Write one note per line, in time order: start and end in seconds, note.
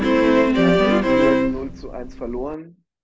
0.00 0.54 A3
0.00 0.75 C4
0.00 0.50 E4
0.00 0.53 C5
0.55 0.78 F3
0.55 0.90 G4
0.55 1.02 D5
0.78 1.03 G3
0.78 1.03 B3
0.90 1.02 F4
1.02 1.55 C3
1.02 1.54 C4
1.02 1.52 E4
1.02 1.52 C5